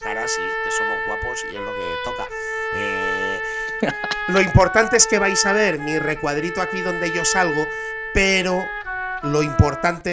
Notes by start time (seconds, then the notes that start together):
0.01 A4
1.55 B4
2.29 A4
3.83 G#4
4.61 F#4
4.99 A4
5.78 G#4
6.14 A4
8.48 G#4
8.84 F#4
9.20 E4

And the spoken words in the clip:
caras y que somos guapos y es lo que toca. Eh, lo importante es que vais a ver mi recuadrito aquí donde yo salgo, pero lo importante